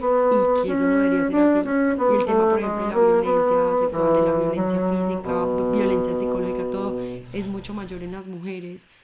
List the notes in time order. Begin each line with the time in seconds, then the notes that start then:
0.00 B3
0.66 C#4
1.31 D4
1.64 C#4
1.97 B3
2.26 A3
2.60 G#3
2.93 A#3
3.23 B3
3.92 E3
4.55 F#3
5.23 B2